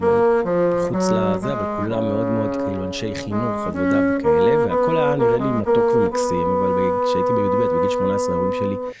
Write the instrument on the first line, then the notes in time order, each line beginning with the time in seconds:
bassoon
0.00 A#3
0.44 F3
0.92 F#3
1.41 G#3
1.87 C#3
3.30 G#3
3.73 C#4
4.23 A#3
4.68 B3
5.18 A#3
5.38 G#3
5.64 A#3
6.10 B3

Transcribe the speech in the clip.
כן. אתה יודע, ב- חוץ לזה, אבל כולם מאוד מאוד כאילו אנשי חינוך, עבודה וכאלה, והכל היה נראה לי מתוק ומקסים, אבל כשהייתי בי"ב, בגיל 18, ההורים שלי